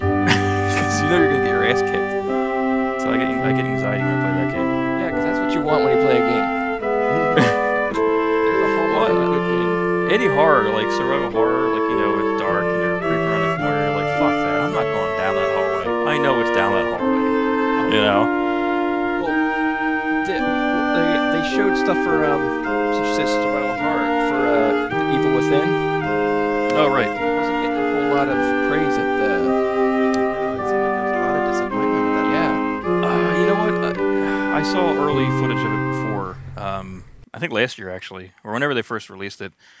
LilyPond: <<
  \new Staff \with { instrumentName = "trumpet" } { \time 4/4 \tempo 4 = 53 d''2 e''2~ | e''4 f''4 e''8 d''8 c''4 | d''2 cis''4 d''8 e''8 | f''4 e''4 d''4 c''4 |
f''4 g''2. | f''2 g''4 f''4~ | f''4 g''4 dis''4 d''4 | c''4 d''4 b'4 c''4 | }
  \new Staff \with { instrumentName = "violin" } { \time 4/4 g'1~ | g'4 a'4 b'4 a'4~ | a'4 ais'4 a'4. cis''8 | d''4 cis''4 ais'4 a'4 |
ais'2 d''4 g'4 | c''4 ais'8 gis'8 g'4 c''4 | ais'8 gis'8 g'2~ g'8 f'8 | dis'4 gis'4 g'2 | }
  \new Staff \with { instrumentName = "clarinet" } { \time 4/4 b2 c'4. d'8 | e'8 d'8 c'4 b4 e'4 | f'4 g'8 f'8 e'4 f'8 g'8 | a'4. g'8 f'4 dis'4 |
f'4 dis'4 d'4 dis'4~ | dis'4 d'4 dis'2 | d'2 c'4 b4 | c'4 f'4 d'4 dis'4 | }
  \new Staff \with { instrumentName = "tuba" } { \time 4/4 g,4 g4 c'4 c4 | c'8 b8 a4 gis4 a8 g8 | f4 g4 a8 g8 f8 e8 | d8 d'8 a4 ais4 c'4 |
d'4 dis'4 b4 c'8 ais8 | gis4 ais4 dis4 gis4 | ais4 b4 c'4 g4 | gis4 f4 g4 c4 | }
>>